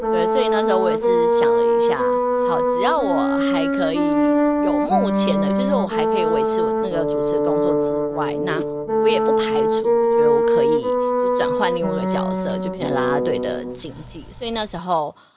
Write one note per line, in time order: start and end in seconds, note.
0.00 0.98 A3
1.00 1.95 A#3
1.95 2.93 B3
2.96 3.92 C#4
3.92 4.89 D4
4.89 5.87 G3
5.88 6.87 A3
6.89 8.86 D3
8.86 9.82 A3
9.82 10.80 A#3
10.80 11.79 B3
11.80 12.76 F#3
12.76 13.75 B2